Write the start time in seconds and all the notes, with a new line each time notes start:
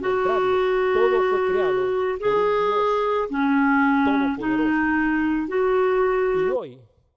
0.00 F#4
2.19 G#4
3.29 C#4
4.38 D#4
5.48 F#4